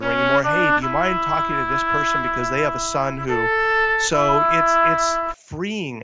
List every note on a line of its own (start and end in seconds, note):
0.01 0.42 C#4
0.43 0.81 D4
0.81 3.27 E4
3.28 4.10 A4
4.11 5.34 E4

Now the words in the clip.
ringing more hey do you mind talking to this person because they have a son who so it's it's freeing